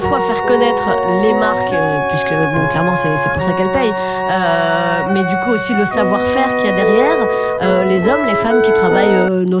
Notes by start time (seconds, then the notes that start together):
0.00 F#3 F#4 A#4 A#5
0.42 G#3 B4
0.85 A#3 C#5
1.27 B3
1.68 C#4 G#5
2.52 C#3 F4
3.37 F#3 F#4 A#5
5.08 F#5
5.90 B3 B4 D#5
6.77 A3
7.59 G#3 B3 E5
8.01 C#4 E4 A4
8.26 G#4
8.46 A3 A4 F#5
8.89 B3 D#4